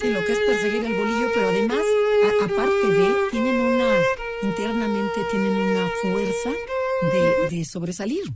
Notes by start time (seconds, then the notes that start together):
0.00 G#4
0.85 A#4
1.69 G#4
2.48 G4
3.33 C5
4.17 A#4
6.67 C5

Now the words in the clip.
Sí, lo que es perseguir el bolillo, pero además aparte de, tienen una, internamente tienen una fuerza de, de sobresalir.